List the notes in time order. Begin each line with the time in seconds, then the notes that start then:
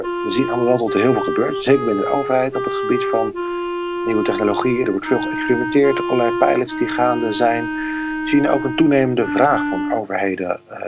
0.01 F4
0.84 G4
1.65 G#4
2.51 G4
3.33 F4
5.02 D#4
5.80 F4
6.66 D#4
9.17 D4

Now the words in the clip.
we zien allemaal wel dat er heel veel gebeurt, zeker binnen de overheid op het gebied van nieuwe technologieën. Er wordt veel geëxperimenteerd, allerlei pilots die gaande zijn. Zie je nou ook een toenemende vraag van overheden